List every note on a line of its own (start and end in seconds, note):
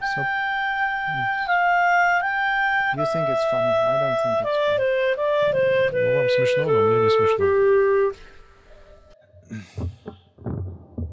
0.00 1.46 G5
1.46 2.21 F5
2.21 2.95 G5
2.97 4.43 E5
4.43 4.78 D5
4.78 5.15 C5
5.16 5.53 D5
5.53 5.90 C5
5.92 6.66 B4
6.66 7.38 A4
7.38 8.12 G4